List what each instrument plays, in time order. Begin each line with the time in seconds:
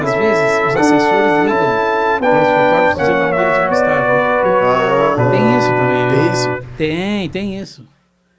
0.00 tuba C#4, trombone E4, horn A4, trumpet E5
0.75 trombone D4, tuba D4, trumpet F#5
1.47 tuba C#4, trombone E4, trumpet A5
2.20 tuba B3, trombone D4, horn B4, trumpet G5
2.94 tuba A#3, trombone C#4, horn C#5, trumpet F#5
3.32 trombone F#4, trumpet E5
3.68 tuba B3, trumpet D5
4.06 horn B4
4.43 tuba F#3, trumpet C#5
4.78 horn A#4
4.99 trombone E4
5.14 tuba B2, trombone D4, horn F#4, trumpet B4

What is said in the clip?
às vezes, os assessores ligam para os fotógrafos dizendo aonde eles vão estar, viu? Ah, Tem isso também, viu? Tem isso? Tem, tem isso.